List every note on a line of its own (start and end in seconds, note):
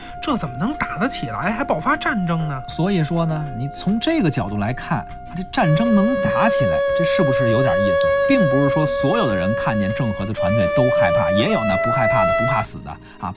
0.00 5.59 F5
5.60 10.31 C#5
10.36 11.48 D5
11.48 12.65 E5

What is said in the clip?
这怎么能打得起来，还爆发战争呢？所以说呢，你从这个角度来看，啊，这战争能打起来，这是不是有点意思？并不是说所有的人看见郑和的船队都害怕，也有呢不害怕的、不怕死的啊。